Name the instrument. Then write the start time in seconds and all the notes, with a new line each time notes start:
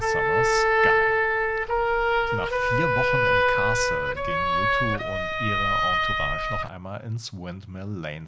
oboe
0.00 A4
1.68 A#4
2.50 B4
4.15 C#5
4.98 D#5